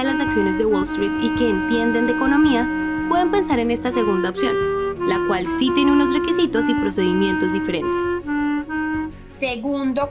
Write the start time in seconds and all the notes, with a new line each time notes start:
0.00 D#4
0.66 D4
0.85 D#4
3.90 F4
4.34 G4
4.96 F4
5.42 E4
5.63 F4
6.49 D4
6.93 D#4
7.78 F4
8.22 D4
8.65 D#4